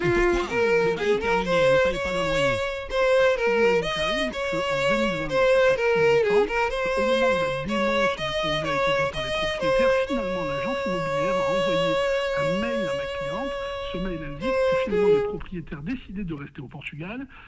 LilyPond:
\new Staff \with { instrumentName = "violin" } { \time 4/4 \tempo 4 = 125 f'4 ais'4 gis'8 ais'8 c''4 | cis''2 c''4 ais'4 | dis''4 cis''2 c''4 | ais'4 gis'8 ais'8 c''2 |
cis''4 dis''4 cis''4 dis''4 | c''4 cis''2.~ | cis''1~ | cis''2 c''4 gis'4 | }